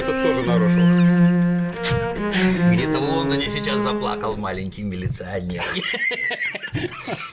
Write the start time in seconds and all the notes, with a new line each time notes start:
0.00 C4
0.46 F3
1.73 A#3
2.17 G#3
2.34 F#3
2.57 F3
2.80 D#3
3.01 C#3
3.45 G#3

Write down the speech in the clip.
это тоже нарушил. Где-то в Лондоне сейчас заплакал маленький милиционер.